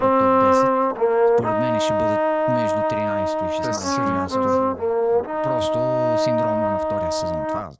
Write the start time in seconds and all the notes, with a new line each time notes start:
0.00 C4
0.97 A#3
1.42 D#4
3.81 C#4
4.29 C4
4.76 A#3
5.24 D#4